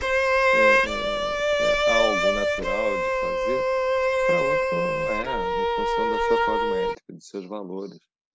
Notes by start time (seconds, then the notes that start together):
0.01 C5
0.86 D5
2.63 C5
5.24 A#4